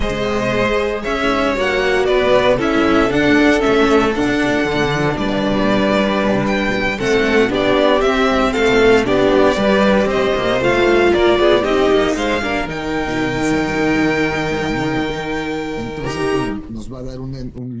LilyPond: <<
  \new Staff \with { instrumentName = "violin" } { \time 4/4 \tempo 4 = 116 dis''2 e''4 fis''4 | d''4 e''4 fis''4 e''4 | fis''2 d''2~ | d''8 g''4 fis''4 d''4 e''8~ |
e''8 f''4 d''2 dis''8~ | dis''8 f''4 d''4 dis''4 f''8~ | f''8 g''2.~ g''8~ | g''2. ais''4 | }
  \new Staff \with { instrumentName = "violin" } { \time 4/4 c''2 cis''2 | b'4 a'2.~ | a'2 b'2~ | b'4. a'4 g'4.~ |
g'8 a'4 g'4 b'4 c''8~ | c''4. ais'8 gis'8 g'4 c''8 | ais'1~ | ais'1 | }
  \new Staff \with { instrumentName = "viola" } { \time 4/4 gis'2. fis'4~ | fis'4 e'4 d'4 cis'4 | d'1~ | d'4. c'4 d'4 c'8~ |
c'4. d'4 g'4.~ | g'8 f'2 dis'4. | d'8 dis'2.~ dis'8~ | dis'2. g'4 | }
  \new Staff \with { instrumentName = "cello" } { \time 4/4 gis2 cis'4 ais4 | b4 cis'4 d'4 a4 | d'4 d4 g2~ | g4. a4 b4 c'8~ |
c'8 a4 b4 g4 c'8 | ais8 a4 ais8 b8 c'8 ais8 gis8 | ais8 dis2.~ dis8~ | dis2. dis'4 | }
>>